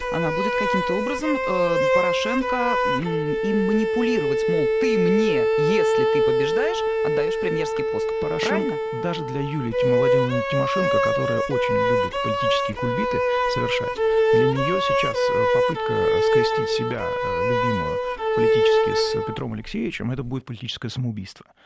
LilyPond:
\new Staff \with { instrumentName = "violin" } { \time 4/4 \tempo 4 = 99 b'2 c''2 | b'4 a'2.~ | a'1~ | a'1 |
b'4 cis''2 b'4 | cis''4 b'2 a'4 | cis''4 b'4 a'2 | b'2 a'2 | }